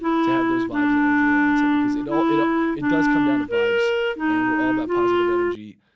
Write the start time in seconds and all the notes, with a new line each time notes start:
0.00 E4
0.70 D4
2.07 E4
2.77 D4
3.48 A#4
4.16 D#4
4.86 F4